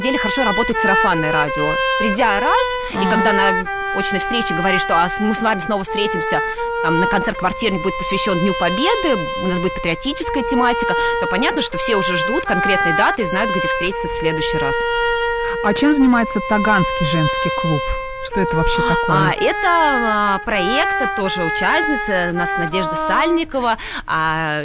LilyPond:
\new Staff \with { instrumentName = "oboe" } { \time 4/4 \tempo 4 = 82 b'4 a'8 b'8 c''4 b'4 | a'4 g'2. | a'4 ais'4 c''2~ | c''2 ais'2 |
c''4 g'4 c''4 ais'4~ | ais'2 c''2~ | c''4 ais'4. gis'4. | g'4 gis'4. g'8 dis'4 | }